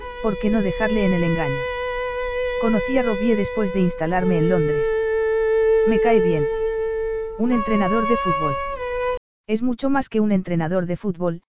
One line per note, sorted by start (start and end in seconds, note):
0.00 4.17 B4
4.18 7.51 A4
7.51 8.76 C#5
8.77 9.17 B4